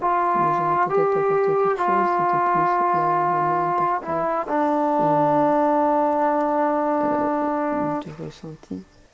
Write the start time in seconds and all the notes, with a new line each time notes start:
0.00 F4
0.89 G4
1.77 F4
4.02 E4
4.48 D4